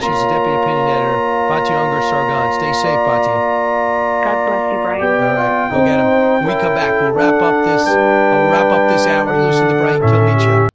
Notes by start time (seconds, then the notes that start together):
0.00 A#3 F4 C#5 A#5
2.83 D5
4.98 B3 G4 G5
5.36 F4
5.70 C4 D#4 C5
6.42 C#4 E4 A#4
6.79 A4
7.13 D4 F#5
7.85 G3 B4 G5
9.26 D3 A4 F#5
10.00 A2 C#4 E5
10.34 G4